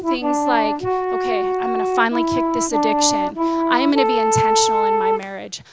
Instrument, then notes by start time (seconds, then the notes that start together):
saxophone
0.00 E4
0.18 D4
0.79 F#4
2.07 E4
2.68 D4
3.32 E4
3.93 A4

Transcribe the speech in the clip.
Things like, okay, I'm going to finally kick this addiction. I am going to be intentional in my marriage.